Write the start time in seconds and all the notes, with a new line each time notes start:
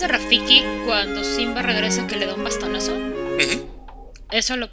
0.00 G#3 D#4 C5 G#5
1.03 C#4 G#4 F5
1.55 F#3 A#4 F#5
2.07 G#3 G#4 D#5
2.35 C4 C#5
2.47 A#3
2.60 C4 D#5
3.14 C#3 F4 C#5